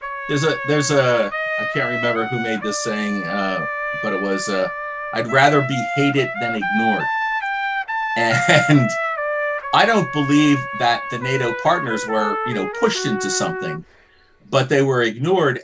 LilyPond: \new Staff \with { instrumentName = "trumpet" } { \time 4/4 \tempo 4 = 139 cis''2. dis''4 | e''4 fis''4 d''2~ | d''1~ | d''16 e''4 f''4 e''8 f''8 g''8.~ |
g''16 a''4 g''4 a''4 f''8.~ | f''16 e''4 d''4 cis''4.~ cis''16~ | cis''2 b'4 cis''8 b'8 | a'4 gis'8 ais'8 fis'2 | }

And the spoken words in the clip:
There's a there's a I can't remember who made this saying, uh, but it was uh, I'd rather be hated than ignored. And I don't believe that the NATO partners were, you know, pushed into something, but they were ignored.